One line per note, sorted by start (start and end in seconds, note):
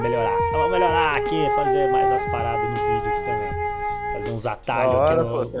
0.00 1.09 A#4
1.11 1.64 G#4
1.64 2.18 G4
2.18 4.36 G#4